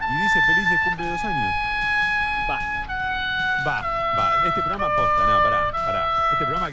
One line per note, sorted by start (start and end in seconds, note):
0.00 0.95 A5
0.98 2.88 G#5
2.88 3.81 F#5
3.81 4.76 E5
4.77 5.73 D5
5.73 6.68 E5